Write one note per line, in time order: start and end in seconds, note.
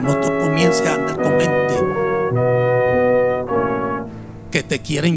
0.00 1.17 C#4
0.00 0.57 C#4
0.00 0.58 G#4
0.00 1.17 E5
0.57 1.15 A#3
0.57 4.06 F#4
1.17 1.75 B3
1.17 1.89 B3
1.17 1.75 D#5
1.75 2.30 F#3
1.75 2.32 C#5
1.90 2.31 A#3
2.30 2.88 B2
2.30 3.47 B3
2.30 3.46 D#5
2.91 3.48 B3
3.46 4.06 A#3
3.46 4.06 C#4
3.46 4.04 C#5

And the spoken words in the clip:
No te comiences a andar con gente que te quieren